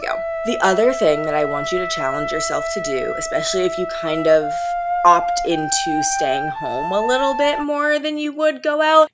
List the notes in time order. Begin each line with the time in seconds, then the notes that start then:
0.00 E5
4.39 F5
5.48 G5
6.54 A5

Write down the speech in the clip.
go. The other thing that I want you to challenge yourself to do, especially if you kind of opt into staying home a little bit more than you would go out.